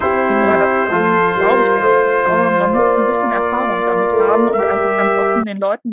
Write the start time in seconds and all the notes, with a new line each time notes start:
0.00 C4 E4 G4 C5
0.90 F3 F4 A4
1.35 G3 A#4
1.80 A3 C5
2.25 F3
2.73 A#3 D5
3.20 A#4
4.10 A3
4.52 G4 E5
4.75 G3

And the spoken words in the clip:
Genau. Aber das ähm, glaube ich gar nicht. Ich glaube, man muss ein bisschen Erfahrung damit haben und einfach ganz offen den Leuten